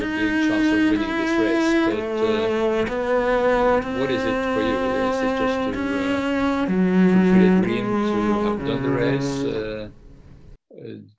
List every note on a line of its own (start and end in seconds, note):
0.00 0.95 D#4
0.96 1.91 E4
1.91 2.87 A3
2.87 3.82 B3
3.82 5.73 C4
5.74 6.68 C#4
6.68 7.63 F#3
7.65 8.58 G#3
8.58 9.53 C#3